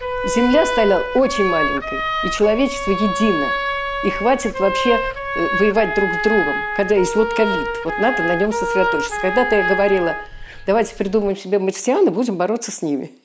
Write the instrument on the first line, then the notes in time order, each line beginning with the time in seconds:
oboe
0.00 B4
1.22 C#5
1.80 D#5
2.42 C#5
4.53 C5
5.15 C#5
5.74 G#4
6.95 A#4
7.87 G#4
8.50 A#4
9.09 G#4